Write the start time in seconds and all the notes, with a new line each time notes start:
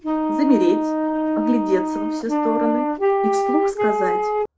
0.00 D#4
2.26 D4
2.98 G4
3.74 G#4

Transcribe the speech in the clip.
замереть, оглядеться во все стороны и вслух сказать